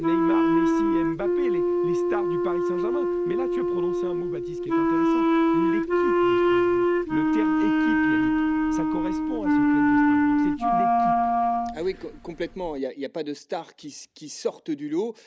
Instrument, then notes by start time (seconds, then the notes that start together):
clarinet
0.00 E4
1.16 F4
4.67 E4
5.87 F4
7.05 D#4
9.41 D4
10.57 A#3